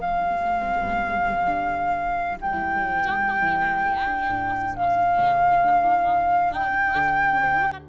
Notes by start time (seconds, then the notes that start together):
0.00 F5
2.40 G5
4.75 F5
6.53 G5